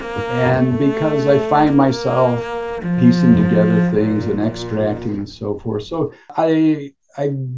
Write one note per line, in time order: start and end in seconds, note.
0.00 0.54 A#3
0.54 1.67 A3
1.68 2.81 A#3
2.83 3.96 F3
3.96 5.09 A#2